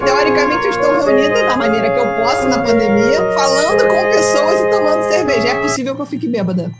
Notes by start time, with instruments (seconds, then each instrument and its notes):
0.00 tuba C#4, trombone F4, horn G#4, trumpet C#5
0.25 tuba C4
0.51 tuba A#3, horn A#4
0.77 horn C#5
1.04 tuba G#3, trombone G#4, trumpet D#5
1.29 horn C5
1.55 tuba C#4, horn C#5, trumpet F5
2.40 tuba C4
2.63 tuba A#3, trombone A#4
2.90 tuba G#3
3.15 tuba F#3, trumpet D#5
3.67 tuba G#3, trombone G#4, horn C5
5.25 tuba C#4, horn C#5, trumpet E5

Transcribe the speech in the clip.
Teoricamente, eu estou reunida da maneira que eu posso na pandemia, falando com pessoas e tomando cerveja. É possível que eu fique bêbada.